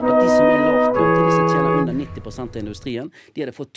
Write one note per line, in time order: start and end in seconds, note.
0.00 0.94 B3
0.00 0.94 D#4
0.00 1.90 B4
0.00 0.94 D#5
0.94 1.90 E3
0.94 1.88 G#4
0.94 1.87 C#5